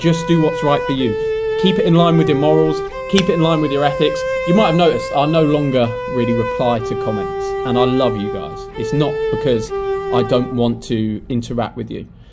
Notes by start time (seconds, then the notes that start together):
0.00 B4
0.98 A4
1.95 G4
2.91 C5
5.83 B4
6.77 G4
8.73 A4
9.68 G4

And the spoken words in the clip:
just do what's right for you. Keep it in line with your morals, keep it in line with your ethics. You might have noticed I no longer really reply to comments, and I love you guys. It's not because I don't want to interact with you,